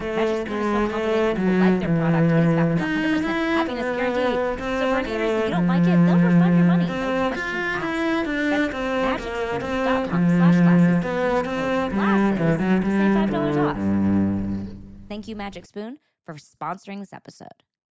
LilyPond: \new Staff \with { instrumentName = "cello" } { \time 4/4 \tempo 4 = 131 a4 gis4 a4 fis4 | e2 dis'4 e'4 | b2 c'4 a4 | f2. c'4 |
f'4 e'4 d'4 c'4 | ais4 c'4 f2 | b4 c'4 g4 e8 fis8 | g4 d4 g,2 | }